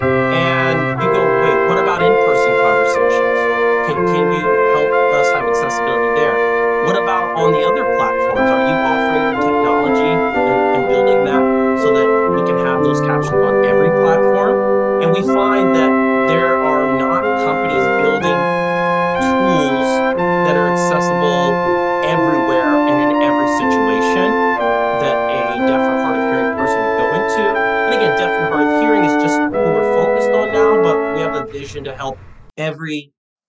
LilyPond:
<<
  \new Staff \with { instrumentName = "trumpet" } { \time 4/4 \tempo 4 = 61 e''4 c''4 f''4 d''4 | c''4 f''8 d''2 c''8~ | c''8 g''4 f''2 e''8~ | e''8 d''2. e''8~ |
e''4. f''4 gis''4 g''8~ | g''8 a''2. ais''8 | a''4 g''2 a''4 | g''4 fis''4 e''2 | }
  \new Staff \with { instrumentName = "horn" } { \time 4/4 c''4 g'4 c''4. ais'8 | a'8 c''4 ais'2 c''8~ | c''4 ais'8 a'4 g'4. | a'4. g'2~ g'8~ |
g'4. gis'8 ais'8 c''4.~ | c''2. d''4 | a'4 d''4 c''8 ais'8 a'4~ | a'2 b'4 a'4 | }
  \new Staff \with { instrumentName = "trombone" } { \time 4/4 g'4 e'4 f'2~ | f'1~ | f'8 e'4 f'8 e'8 d'8 b8 c'8~ | c'4. b2 c'8~ |
c'2~ c'8 f'4. | e'8 f'2.~ f'8~ | f'2 e'2~ | e'4 d'4 b4 cis'4 | }
  \new Staff \with { instrumentName = "tuba" } { \time 4/4 c4 ais4 a4 ais4 | f8 a4 ais2 a8 | ais8 c'4 d'8 c'8 b8 g8 c'8 | a8 f8 d8 g2 c'8~ |
c'4. gis8 g8 f4 c'8~ | c'8 f4. f'8 e'8 d'4 | c'4 ais4 c'4 cis'4~ | cis'4 d'4 gis4 a4 | }
>>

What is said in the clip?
And you go, wait, what about in-person conversations? Can, can you help us have accessibility there? What about on the other platforms? Are you offering your technology and, and building that so that we can have those captions on every platform? And we find that there are not companies building tools that are accessible everywhere and in every situation that a deaf or hard of hearing person would go into. And again, deaf and hard of hearing is just who we're focused on now, but we have a vision to help every